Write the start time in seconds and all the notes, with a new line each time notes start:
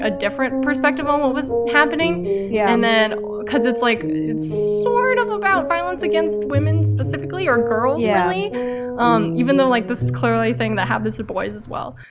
0.00 C#4
0.49 C4
1.01 C#4
1.23 C4
1.49 A#3
2.00 F3
2.24 G3
2.51 G#3
3.53 A#3
3.99 D#3
4.50 G#3
5.53 C#4
5.99 G#3
6.53 G#2
7.01 C#3
7.50 A#3
8.02 F#3
8.50 B3
9.03 E3
9.48 F#3
10.00 B2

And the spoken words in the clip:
a different perspective on what was happening. Yeah. And then because it's like it's sort of about violence against women specifically or girls Yeah. really. Um, even though like this is clearly a thing that happens to boys as well.